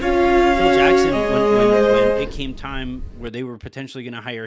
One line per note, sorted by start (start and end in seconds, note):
0.00 1.13 C#4
0.00 0.55 F4
0.00 1.70 C#5
0.00 1.11 F5
0.55 1.11 F#4
1.11 2.26 G#3
1.11 2.24 G#4
1.11 2.25 D#5
1.71 2.28 C5